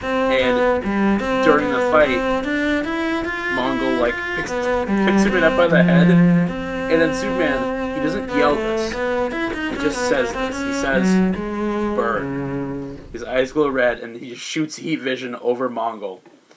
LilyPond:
\new Staff \with { instrumentName = "cello" } { \time 4/4 \tempo 4 = 148 c'4 b4 g4 c'4 | b4 c'4 d'4 e'4 | f'4 e'4 f'4 b4 | g4 c'4 f2 |
c'1~ | c'8 b8 a4 b4 e'8 dis'8 | cis'8 b8 ais8 c'8 cis'4 fis4 | gis2 cis2 | }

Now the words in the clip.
and during the fight, Mongul like picks picks Superman up by the head, and then Superman he doesn't yell this, he just says this. He says, "Burn." His eyes glow red, and he just shoots heat vision over Mongul,